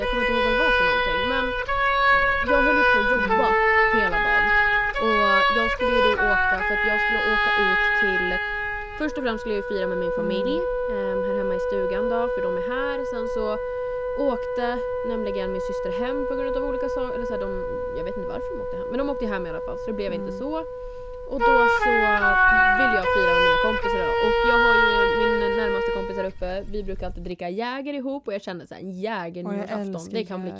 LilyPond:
\new Staff \with { instrumentName = "oboe" } { \time 4/4 \tempo 4 = 73 b'2 cis''4 b'4 | a'4 gis'4 cis''4 b'8 fis'8 | gis'2. b'4~ | b'1~ |
b'1~ | b'1~ | b'2 ais'8 gis'8 fis'4 | b'4 ais'2. | }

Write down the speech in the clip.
Jag kommer inte ihåg vad det var för någonting. Men jag höll ju på att jobba Mm. hela dagen. Och jag skulle ju då åka, för att jag skulle åka ut till Först och främst skulle jag ju fira med min familj Mm. em, här hemma i stugan då, för de är här. Sen så åkte nämligen min syster hem på grund av olika saker. Eller så här, de, jag vet inte varför de åkte hem, men de åkte hem i alla fall så det blev inte Mm. så. Och då så vill jag fira med mina kompisar då. Och jag har ju min närmaste kompis här uppe. Vi brukar alltid dricka Jäger ihop och jag kände såhär, Jäger nyårsafton, det kan Jäger.